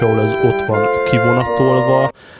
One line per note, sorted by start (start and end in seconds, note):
0.00 0.36 A#3
0.00 0.70 E4
0.00 0.70 G4
0.00 0.71 G5
0.38 0.71 G3
0.70 1.41 A3
0.70 2.11 F4
0.70 1.40 C5
0.70 1.39 F5
1.39 2.11 D5
1.39 2.10 A#5
1.46 2.11 A#3